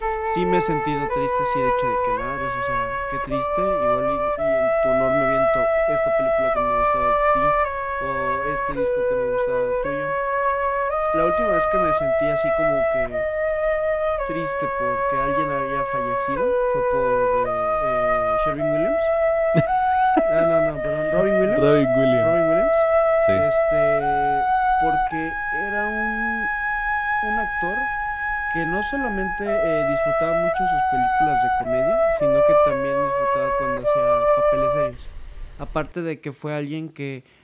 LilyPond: \new Staff \with { instrumentName = "flute" } { \time 4/4 \tempo 4 = 55 a'4 b'4 cis''4 d''4 | e''2 d''4 cis''4 | b'4 cis''4 dis''4 e''4 | dis''4 cis''2 b'4 |
dis''4 e''4 fis''8 e''8 dis''4 | e''2 fis''4 gis''4~ | gis''2. e''4 | fis''4 e''8 d''8 cis''4 d''4 | }